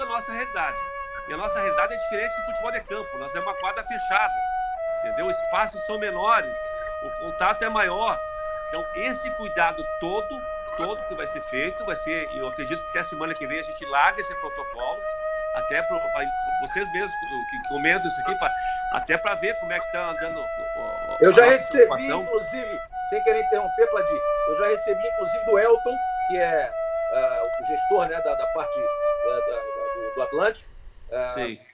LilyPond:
\new Staff \with { instrumentName = "flute" } { \time 4/4 \tempo 4 = 63 cis''4. d''8 e''4 cis''4 | fis''4 e''4 dis''2~ | dis''1~ | dis''2~ dis''8 cis''4 dis''8~ |
dis''8 e''8 fis''8 gis''4 fis''4. | e''1 | fis''4 d''4 e''4 fis''4 | e''4 fis''8 e''8 d''4 cis''4 | }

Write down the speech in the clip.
à nossa realidade. E a nossa realidade é diferente do futebol de campo, nós temos uma quadra fechada, entendeu? Os espaços são menores, o contato é maior. Então, esse cuidado todo, todo que vai ser feito, vai ser, eu acredito que até a semana que vem a gente larga esse protocolo, até para vocês mesmos que, comentam isso aqui, pra, até para ver como é que está andando. O, eu já recebi, situação. inclusive, sem querer interromper, Cladir, eu já recebi, inclusive, do Elton, que é uh, o gestor né, da, da parte uh, da, da, do, do, Atlântico. Sim.